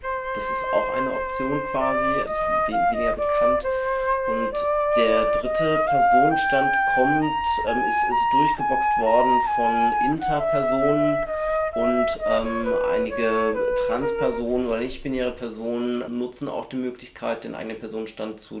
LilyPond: \new Staff \with { instrumentName = "flute" } { \time 4/4 \tempo 4 = 133 c''1 | d''4 dis''4 f''8 dis''8 d''4 | c''2 d''2 | dis''4 f''4 g''2 |
ais''4 gis''4 ais''4 gis''4 | ais''4 gis''4. fis''8 e''4~ | e''4 dis''4 e''4 dis''8 cis''8 | b'4 cis''4 b'4 ais'4 | }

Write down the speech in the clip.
das ist auch eine Option quasi, die ist weniger bekannt. Und der dritte Personenstand kommt, ähm, ist, ist durchgeboxt worden von Interpersonen und ähm, einige Transpersonen oder nicht-binäre Personen nutzen auch die Möglichkeit, den eigenen Personenstand zu